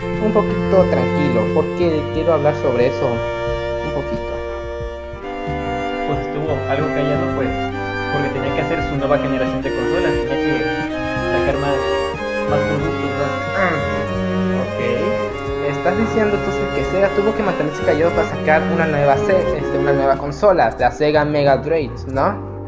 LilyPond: <<
  \new Staff \with { instrumentName = "violin" } { \time 4/4 \tempo 4 = 95 c''2. d''4~ | d''1~ | d''16 f''2 e''4. f''16~ | f''16 g''4 f''4 dis''4 ais''8.~ |
ais''16 g''4 gis''4 ais''4 gis''8 fis''16~ | fis''16 f''2 dis''4.~ dis''16~ | dis''16 f''2.~ f''8. | fis''8 f''8 dis''2 cis''4 | }
  \new Staff \with { instrumentName = "violin" } { \time 4/4 a'2. ais'4~ | ais'1~ | ais'16 g'2.~ g'8.~ | g'2.~ g'16 ais'8.~ |
ais'4~ ais'16 dis''4 cis''4 c''8.~ | c''16 cis''2. c''8.~ | c''16 cis''2.~ cis''8.~ | cis''2~ cis''8 c''8 gis'4 | }
  \new Staff \with { instrumentName = "viola" } { \time 4/4 f'1~ | f'1~ | f'16 d'2 c'4.~ c'16~ | c'16 d'2 c'4 f'8.~ |
f'16 dis'4. f'8 g'4 gis'8.~ | gis'4~ gis'16 ais'2 gis'8.~ | gis'1 | fis'8 gis'8 ais'4 gis'8. fis'16 f'4 | }
  \new Staff \with { instrumentName = "cello" } { \time 4/4 f2. ais4~ | ais1~ | ais16 b2 c'4.~ c'16~ | c'16 b2 c'4 d'8.~ |
d'16 dis'8 d'8 c'4 ais4 gis8.~ | gis16 cis'8 c'8 ais8 gis8 fis4 gis8.~ | gis16 cis2~ cis8. cis'8 c'8 | ais8 gis8 fis4 gis4 cis4 | }
>>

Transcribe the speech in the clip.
un poquito tranquilo, porque quiero hablar sobre eso un poquito. Pues estuvo algo callado, pues, porque tenía que hacer su nueva generación de consolas, tenía que sacar más, más productos, más... Ok. Estás diciendo entonces que Sega tuvo que mantenerse callado para sacar una nueva, se- este, una nueva consola, la Sega Mega Drive, ¿no?